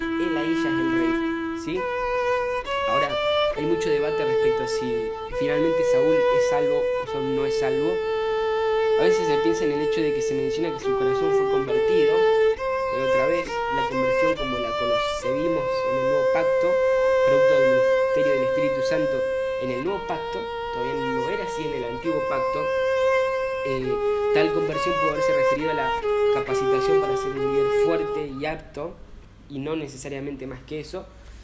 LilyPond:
\new Staff \with { instrumentName = "violin" } { \time 4/4 \tempo 4 = 68 e'2 b'4 cis''8 d''8 | a'2 b'2 | a'1~ | a'16 g'4 a'4 c''4 ais'8 c''16~ |
c''16 d''4 c''2~ c''8.~ | c''2~ c''8 ais'4.~ | ais'4 c''2 gis'4 | cis''8 c''8 ais'8 gis'8 g'4 gis'4 | }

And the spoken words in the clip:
él ahí ya es el rey. ¿sí? Ahora, hay mucho debate respecto a si finalmente Saúl es salvo o Saúl no es salvo. A veces se piensa en el hecho de que se menciona que su corazón fue convertido, pero otra vez la conversión como la concebimos en el nuevo pacto, producto del ministerio del Espíritu Santo en el nuevo pacto, todavía no era así en el antiguo pacto, eh, tal conversión pudo haberse referido a la capacitación para ser un líder fuerte y apto, y no necesariamente más que eso.